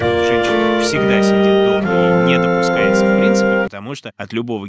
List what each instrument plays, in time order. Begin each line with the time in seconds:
0.00 double bass A#3, horn F4, clarinet A#4 D5
0.48 double bass A3
0.92 double bass G3, horn G4, clarinet D#5
1.82 double bass F3, horn C4, clarinet A4 F5
2.75 double bass G3, clarinet A#4